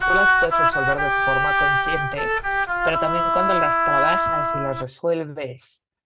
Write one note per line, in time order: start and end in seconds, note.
0.00 0.47 F#4
0.50 0.71 E4
0.71 0.95 F#4
0.96 2.16 G4
2.16 2.40 A4
2.43 2.66 G4
2.66 2.91 F4
2.92 4.84 E4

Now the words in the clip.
tú las puedes resolver de forma consciente, pero también cuando las trabajas y las resuelves